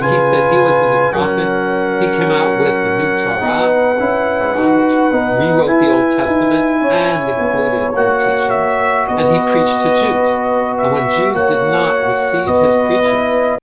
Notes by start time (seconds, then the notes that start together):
0.00 C#3 F4 B4 G#5
1.12 F#3 C#4 A#4 F#5
3.39 B3 D#4 B4
3.99 C#4 E4
4.54 D#4 F#4
5.11 B3 D#4
5.66 E4 G#5
6.25 D#4
6.81 C#4 C#5
7.38 B3
7.94 A#3 F#4 F#5
8.50 E5
9.07 B3 B4 D#5
10.77 E5
11.33 A#3 C#5 F#5
12.46 B3 B4 D#5
13.03 E4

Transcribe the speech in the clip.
he said he was the new prophet. He came out with the new Torah, the Quran, which rewrote the Old Testament and included new teachings. And he preached to Jews. And when Jews did not receive his preachings,